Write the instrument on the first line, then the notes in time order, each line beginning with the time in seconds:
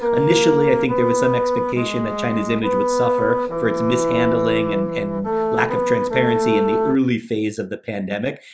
bassoon
0.00 A#3
0.87 B3
1.75 G#3
2.61 B3
3.49 E3
5.23 A3
5.67 B3
6.09 A3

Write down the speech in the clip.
Initially, I think there was some expectation that China's image would suffer for its mishandling and, and lack of transparency in the early phase of the pandemic.